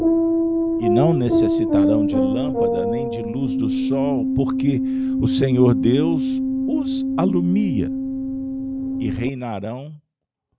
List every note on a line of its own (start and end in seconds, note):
0.00 0.81 E4
0.81 1.23 F4
1.29 1.69 E4
1.69 2.11 D4
2.12 2.54 C4
2.54 3.38 A#3
3.38 9.29 C4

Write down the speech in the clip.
e não necessitarão de lâmpada nem de luz do sol, porque o Senhor Deus os alumia e reinarão